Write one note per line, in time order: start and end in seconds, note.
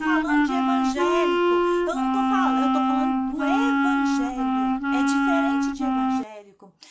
0.00 0.24 D#4
0.25 0.47 D4
0.47 0.95 C4
0.95 1.91 F4
1.91 3.35 C4
3.35 4.31 C#4
4.32 4.79 C4
4.79 5.75 C#4
5.76 6.23 C4